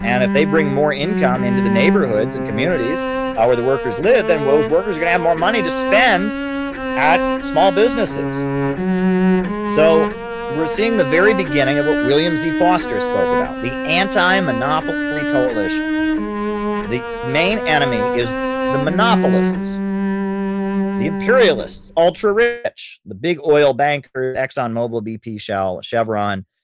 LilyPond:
\new Staff \with { instrumentName = "cello" } { \time 4/4 \tempo 4 = 89 g4. fis8 g4 c4 | c'4 ais4 a4 ais4 | c'4 cis'4 c'4 cis'4 | cis4 fis4 gis4 ais4 |
c'4 d'4 dis'4 b4 | c'2 d'4 dis'4 | gis4 ais4 b4 c'4 | fis4 g2. | }